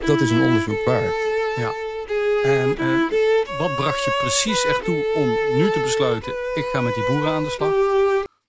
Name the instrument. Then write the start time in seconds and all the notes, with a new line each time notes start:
violin
0.02 E4
0.68 A4
2.08 G#4
2.77 E4
3.10 A4
3.46 C#5
4.47 B4
4.82 A4
6.22 B4
7.59 G4